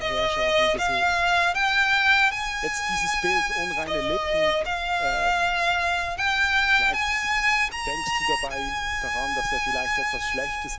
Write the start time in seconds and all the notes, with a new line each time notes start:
0.00 D#5
0.78 F5
1.54 G5
2.31 G#5
3.87 D#5
4.65 F5
6.17 G5
6.93 G#5
7.71 A#5
8.50 G#5